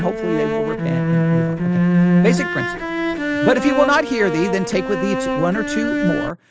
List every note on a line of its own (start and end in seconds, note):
0.00 0.78 A3
0.78 1.56 E3
1.59 2.36 F3
2.36 2.76 F4
2.79 3.17 E4
3.17 3.56 D4
3.56 3.92 C4
3.92 4.71 A#3
4.73 5.52 C4
5.52 6.31 D4